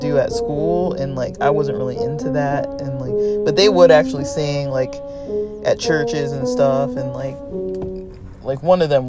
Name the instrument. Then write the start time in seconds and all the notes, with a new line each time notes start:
tuba
0.00 B3
0.30 A#3
0.55 G#3
0.83 F#3
1.38 G#3
1.95 A#3
2.19 C4
2.49 C#4
3.06 G#3
3.60 C4
4.17 C#4
5.26 G#3
5.83 A#3
6.39 B3
6.95 C#4
7.51 F#3